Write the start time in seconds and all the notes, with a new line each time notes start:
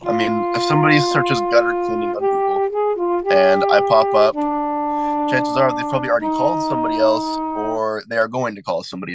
0.01 F4
2.17 G4
2.69 G#4
2.95 F4
3.22 G4
4.30 D4
6.17 D#4